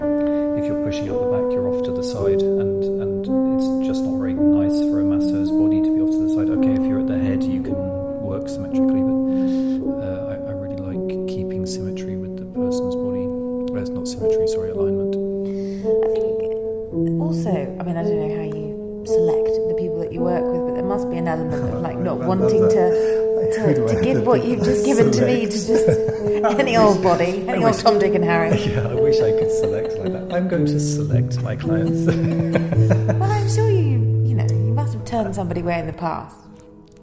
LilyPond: \new Staff \with { instrumentName = "tuba" } { \time 4/4 \tempo 4 = 55 d'4 b4 g4 c'4 | d'4 dis'4 c'4 cis'4 | c'4 cis'4 fis4. b8~ | b4 a8 g4 a4 e8 |
fis8 gis4 a4 b4.~ | b8 a2 gis4 a8 | gis8 fis4 gis4 a4 fis8 | d8 b,8 e4 a,2 | }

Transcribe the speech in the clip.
If you're pushing up the back, you're off to the side, and and it's just not very nice for a masseur's body to be off to the side. Okay, if you're at the head, you can work symmetrically, but uh, I, I really like keeping symmetry with the person's body. Uh, it's not symmetry, sorry, alignment. I think also, I mean, I don't know how you select the people that you work with, but there must be an element of like not wanting to to, Who do I to give what you've just given to me to just any old body, any old wish- Tom, Dick, and Harry. Yeah, I wish I could select like that. I'm going to select my clients. Well, I'm sure you, you know, you must have turned somebody away in the past.